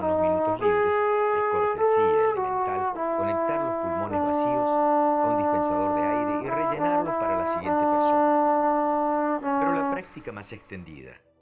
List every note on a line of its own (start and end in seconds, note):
0.00 0.59 D#4
0.61 1.77 G#4
1.77 2.36 A4
2.36 2.95 F#4
2.95 4.09 E4
4.09 6.44 D4
6.47 6.76 E4
6.77 7.05 D4
7.05 7.63 E4
7.64 9.41 D4
9.41 10.00 C#4